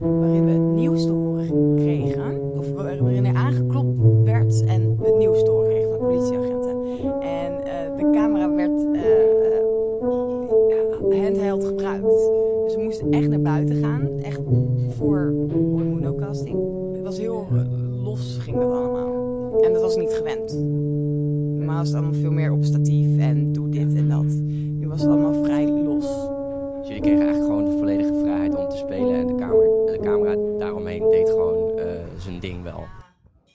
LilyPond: \new Staff \with { instrumentName = "tuba" } { \time 4/4 \tempo 4 = 60 e4. d8 cis4 b,4 | a,4 a4 b4 cis'4 | d'4 a4 b8 a8 g4 | a4 d4 cis8 b,8 d8 e8 |
cis8 fis4 b,4 b4 a8~ | a8 d2.~ d8~ | d4 d'4 cis'4 d'4~ | d'8 cis'8 b8 a8 gis4 a4 | }